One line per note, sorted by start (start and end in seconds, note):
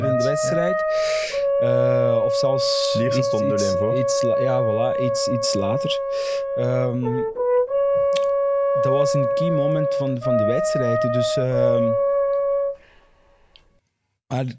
0.00 1.28 D#5
1.30 7.02 C#5
7.02 7.34 A4
7.35 7.67 B4
7.67 10.21 C#5
10.21 11.49 D#5
11.50 12.78 C#5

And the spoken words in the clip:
Ver in de wedstrijd. Eh, of zelfs... Lierse iets- stond 0-1 iets- voor. Iets, ja, voilà, iets, iets later. Ehm, dat was een key moment van, van de wedstrijd. Dus... ehm, maar,